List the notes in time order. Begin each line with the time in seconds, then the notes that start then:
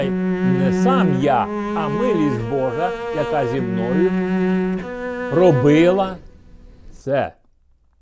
0.00 F#3
1.21 G#3
2.39 A#3
3.58 F#3
4.82 B3